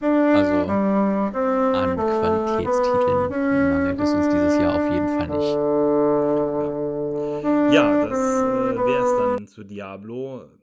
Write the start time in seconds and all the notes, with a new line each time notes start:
0.01 D4
0.66 G3
1.32 C4
1.96 A3
2.64 B3
3.29 C#4
3.97 D4
5.27 D3
7.42 D4
8.09 C4
8.75 B3